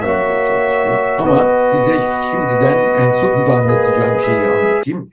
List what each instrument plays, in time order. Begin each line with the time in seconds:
0.00 tuba A#3, trombone F#4, horn C#5, trumpet E5
1.23 tuba B3, horn B4, trumpet D#5
3.64 tuba A#3, trombone G#4
4.22 tuba G#3, trumpet E5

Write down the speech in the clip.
vermeye çalışıyor. Ama size şimdiden en sonunda anlatacağım şeyi anlatayım.